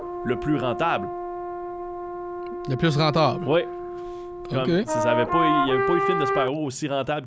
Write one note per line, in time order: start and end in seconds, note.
0.00 4.86 F4
4.86 5.27 D#4
5.27 5.68 F4
5.69 6.48 G4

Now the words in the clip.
le plus rentable. Le plus rentable. Ça, ça avait pas, il n'y avait pas eu de film de super-héros aussi rentable